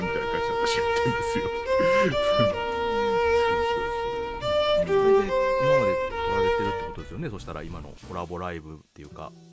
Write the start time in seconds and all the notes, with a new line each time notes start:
0.00 A#4
1.66 C5
2.11 D5
2.53 A#4
4.40 D5
4.87 G4
5.28 C5
6.10 A#4